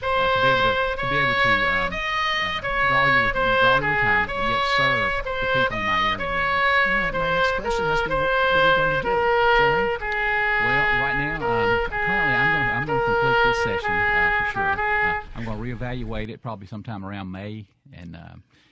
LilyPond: \new Staff \with { instrumentName = "oboe" } { \time 4/4 \tempo 4 = 126 c''2 cis''2 | dis''4. cis''4. c''4 | gis'4 cis''2 c''4 | dis''4 cis''2 c''4 |
ais'4 c''2 ais'4~ | ais'4 gis'2. | ais'4 gis'2 ais'4~ | ais'4 gis'4. g'8 gis'4 | }